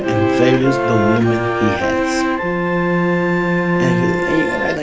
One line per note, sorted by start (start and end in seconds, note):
0.00 0.60 C3
0.00 0.61 E4
0.00 0.59 G4
0.00 0.60 C5
0.61 1.21 A3
0.61 1.80 F4
0.61 1.20 C5
0.61 1.22 F5
1.22 1.79 A#3
1.22 1.79 D5
1.22 2.36 G5
1.79 2.39 C4
1.79 2.41 E4
1.79 4.76 C5
2.36 4.20 F3
2.36 4.77 F4
2.36 4.74 A5
4.20 4.77 F4